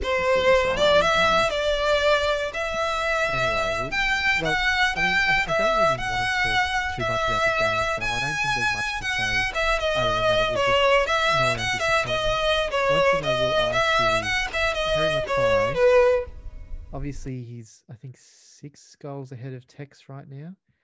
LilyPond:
\new Staff \with { instrumentName = "violin" } { \time 4/4 \tempo 4 = 118 c''4. d''8 e''4 d''4~ | d''4 e''2~ e''8. g''16~ | g''8. fis''4 g''4 e''4 fis''16~ | fis''4.~ fis''16 e''2 gis''16~ |
gis''4.~ gis''16 fis''4 e''8 dis''8.~ | dis''8. cis''4 e''4 fis''8 e''8 dis''16~ | dis''4 cis''4 dis''4 e''4 | fis''8 e''8 dis''4 cis''4 b'4 | }